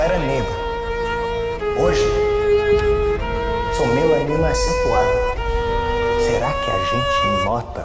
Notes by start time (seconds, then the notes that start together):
0.00 A#4
1.58 G#4
3.19 A#4
4.28 B4
5.36 A#4
6.41 C#5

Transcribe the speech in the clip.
era negro. Hoje, sou melanina acentuada. Será que a gente nota